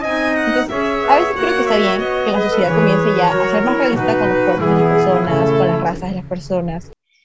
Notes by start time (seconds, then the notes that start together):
0.00 C4 D#4 D#5 G#5
0.35 F#5
0.68 C#4 G#4 C#5 E5
1.02 B3
1.34 A#3 F#4 F#5
1.66 E5
1.99 B3 D#5
2.32 G#4 B4
2.49 A4
2.65 E3 G#4 C#5
3.29 F#3 F#4 A#4
3.63 E4
3.94 B2 D#4 F#4 B4
4.60 E3 B3 E4 G#4
5.26 C#3 A3 A4